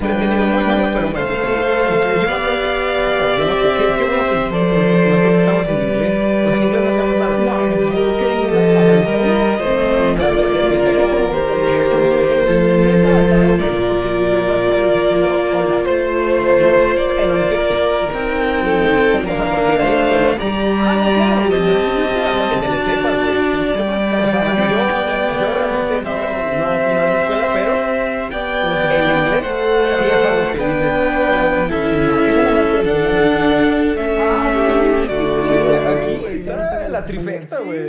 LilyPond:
<<
  \new Staff \with { instrumentName = "violin" } { \time 4/4 \tempo 4 = 53 g''4 f''2 e''4 | d''2. dis''4~ | dis''4 d''4 c''2 | d''2 c''4 d''4 |
g''4 f''4 ais''4 a''4~ | a''4 g''2 e''4~ | e''4 g''4 fis''4 g''4 | e''4 fis''4 e''4 d''4 | }
  \new Staff \with { instrumentName = "violin" } { \time 4/4 b'4 c''4 d''4. c''8~ | c''4 b'2 ais'8 a'8 | ais'8 c''8 d''8 ais'4. a'4 | ais'2 c''4. ais'8~ |
ais'8 a'8 ais'8 c''8 d''4 dis''4 | d''2. c''4~ | c''4 d''4 c''4 b'4 | a'2~ a'8 g'8 fis'4 | }
  \new Staff \with { instrumentName = "viola" } { \time 4/4 d'4 a'4 g'2 | a'4 g'2.~ | g'8 c'8 f'4 g'4 f'4~ | f'1 |
dis'4 d'4 g'2 | fis'4 g'2.~ | g'2 a'4 d'4 | e'4 d'4 cis'4 a4 | }
  \new Staff \with { instrumentName = "cello" } { \time 4/4 g4 a4 b4 c'4 | f4 g2~ g8 f8 | g8 a8 ais4 dis4 f4 | ais,4 ais4 a4 ais4 |
c'4 ais8 a8 g4 c'4 | d'4 g4 b4 c'4~ | c'4 b4 a4 b4 | cis'4 d'4 a4 d4 | }
>>